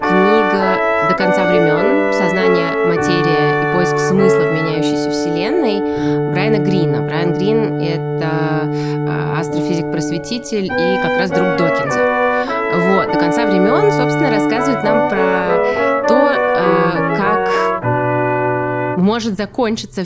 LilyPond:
<<
  \new Staff \with { instrumentName = "trumpet" } { \time 4/4 \tempo 4 = 101 d''4 e''4 fis''4 e''4~ | e''4 d''2 e''4 | fis''1~ | fis''1~ |
fis''2 g''4 fis''8 e''8 | d''4 e''4 fis''2~ | fis''2 e''4 d''4 | cis''8 d''16 e''16 cis''4 b'2 | }
  \new Staff \with { instrumentName = "horn" } { \time 4/4 a'2 d''4 b'4 | a'1~ | a'1~ | a'1~ |
a'2 b'4 cis''4 | b'4 a'2.~ | a'4 d''4. cis''4 b'8~ | b'8 ais'16 gis'16 ais'4 fis'2 | }
  \new Staff \with { instrumentName = "trombone" } { \time 4/4 fis'4 e'4 d'2 | cis'4 fis'2 cis'4 | d'1~ | d'1~ |
d'2. cis'4 | fis'4 e'4 d'2~ | d'8 e'8 d'8 cis'8 b8 cis'8 d'8 fis'8 | g'8 cis'8 fis'8 e'8 d'2 | }
  \new Staff \with { instrumentName = "tuba" } { \time 4/4 d'4 cis'4 b8 a8 g4 | a4 d2 a4 | d'2 d2~ | d1 |
d'4 cis'4 b4 ais4 | b4 cis'4 d'4 d4 | d'8 cis'8 b8 a8 gis8 ais8 b4 | e4 fis4 b,2 | }
>>